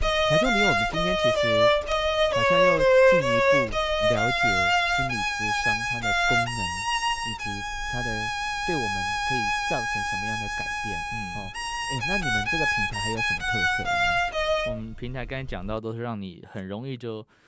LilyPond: \new Staff \with { instrumentName = "violin" } { \time 4/4 \tempo 4 = 130 dis''4 f''4 dis''4 d''4 | dis''4 cis''4 c''4 cis''4 | dis''4 f''2 gis''4~ | gis''4 f''4 ais''2 |
gis''1~ | gis''1~ | gis''4 ais''4 gis''8 fis''8 gis''4 | ais''8 gis''8 fis''4 f''4 dis''4 | }